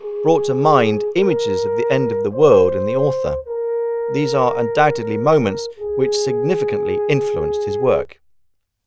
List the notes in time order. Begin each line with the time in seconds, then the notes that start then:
0.00 G#4
1.15 A#4
2.31 C5
3.46 A#4
5.77 G#4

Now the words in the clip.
brought to mind images of the end of the world in the author. These are undoubtedly moments which significantly influenced his work.